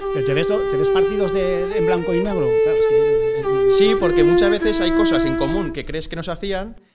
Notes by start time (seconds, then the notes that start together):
0.00 G4
1.70 A4
1.99 A#4
2.29 A4
3.42 G4
4.00 F4
4.59 E4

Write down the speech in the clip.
¿Pero te ves, te ves partidos de, en blanco y negro? Claro, es que... eh, Sí, porque muchas veces hay cosas en común que crees que no se hacían